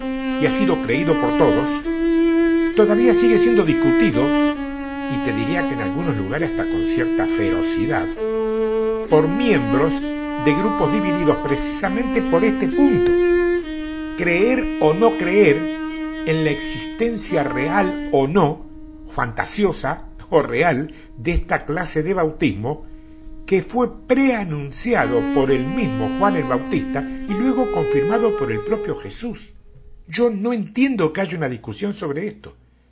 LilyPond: \new Staff \with { instrumentName = "viola" } { \time 4/4 \tempo 4 = 66 c'4 d'4 e'4 f'4 | e'8 d'8 cis'2 e'4~ | e'4 a4 cis'4 d'4~ | d'4 c'4 f'4 dis'4~ |
dis'2. d'4 | dis'1~ | dis'2.~ dis'8 cis'8 | c'2 gis'2 | }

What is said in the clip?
y ha sido creído por todos, todavía sigue siendo discutido, y te diría que en algunos lugares hasta con cierta ferocidad, por miembros de grupos divididos precisamente por este punto. Creer o no creer en la existencia real o no, fantasiosa o real, de esta clase de bautismo que fue preanunciado por el mismo Juan el Bautista y luego confirmado por el propio Jesús. Yo no entiendo que haya una discusión sobre esto.